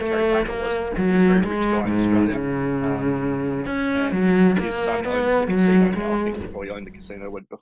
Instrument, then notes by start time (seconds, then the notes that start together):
cello
0.00 A3
0.46 A#3
0.97 F#3
1.44 G#3
1.85 G#2
2.31 C#3
3.65 C#4
4.11 F#3
4.59 A#3
5.04 B3
5.47 F#3
5.94 G#3